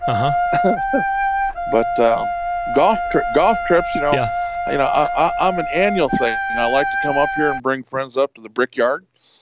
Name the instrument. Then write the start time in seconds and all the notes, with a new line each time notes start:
flute
0.00 F5
0.76 G5
1.54 F5
6.07 G5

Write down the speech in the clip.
Uh huh. But um, golf tri- golf trips, you know, Yeah. you know, I, I, I'm an annual thing. I like to come up here and bring friends up to the Brickyard,